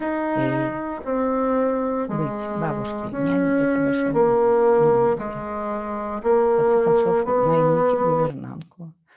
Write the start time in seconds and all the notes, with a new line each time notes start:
0.00 D#4
1.04 C4
2.08 G#3
3.11 C#4
4.13 A#3
5.18 G#3
6.23 A#3
7.24 B3